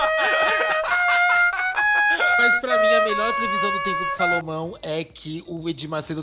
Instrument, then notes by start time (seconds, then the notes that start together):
trumpet
0.00 D#5
0.89 F5
1.56 F#5
1.75 G#5
2.19 F5
2.69 D#5
3.08 C#5
4.18 F5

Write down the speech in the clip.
Mas pra mim, a melhor previsão do Templo de Salomão é que o Edir Macedo